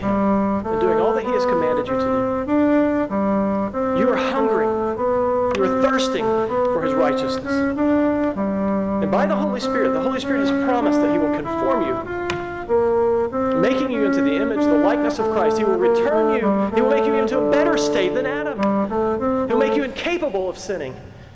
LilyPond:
\new Staff \with { instrumentName = "bassoon" } { \time 4/4 \tempo 4 = 97 g4 a4 b4 c'4 | d'4 g4 c'4 a4 | b4 c'4 a8 b8 c'4 | cis'8 d'4 g2 c'8~ |
c'8 cis'4 d'4 e'4 f'8~ | f'8 ais4 c'4 cis'4 d'8~ | d'8 a4 ais8 a8 g8 a4 | d2 g8 a8 c'8 a8 | }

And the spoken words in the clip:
Him and doing all that He has commanded you to do. You are hungering, you are thirsting for His righteousness. And by the Holy Spirit, the Holy Spirit has promised that He will conform you making you into the image, the likeness of Christ. He will return you, He will make you into a better state than Adam. He'll make you incapable of sinning